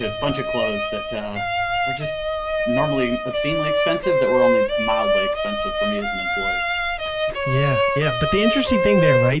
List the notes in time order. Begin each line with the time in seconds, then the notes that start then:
0.00 D#5
1.35 F5
1.99 D#5
3.33 D5
4.02 C5
4.68 D5
5.35 D#5
6.01 F5
6.98 D#5
7.34 C#5
8.01 D#5
8.65 C5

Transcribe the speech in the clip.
of bunch of clothes that uh, are just normally obscenely expensive that were only mildly expensive for me as an employee. Yeah, yeah. But the interesting thing there, right,